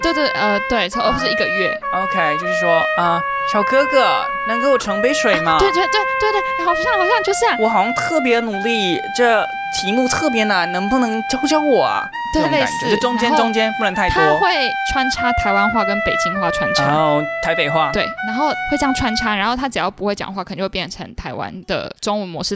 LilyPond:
\new Staff \with { instrumentName = "trumpet" } { \time 4/4 \tempo 4 = 99 c''4. cis''8 dis''4 cis''4 | dis''4 cis''4 c''4 cis''4 | dis''4 c''2 dis''4 | f''2 g''2~ |
g''1 | ais''2 g''4 a''4 | g''4 f''4 e''4 d''4 | e''2 fis''2 | }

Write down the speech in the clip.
对对呃对，差不多啊是一个月，OK，就是说啊、小哥哥，能给我盛杯水吗？对对对对对，好像好像就是啊，我好像特别努力，这题目特别难，能不能教教我啊？对类似就中间中间不能太多他。会穿插台湾话跟北京话穿插。然后台北话，对，然后会这样穿插，然后他只要不会讲话，可能就会变成台湾的中文模式。